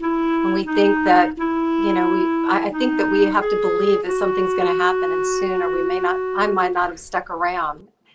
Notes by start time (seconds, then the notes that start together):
0.00 E4
0.63 D#4
1.37 E4
2.70 D#4
3.38 G#4
4.05 F#4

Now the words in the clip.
and we think that, you know, we, I, I think that we have to believe that something's going to happen and soon, or we may not, I might not have stuck around.